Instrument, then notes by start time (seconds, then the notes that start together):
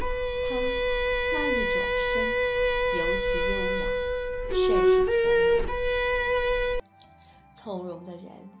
viola
0.00 B4
4.51 F#4
5.07 A#4
5.67 B4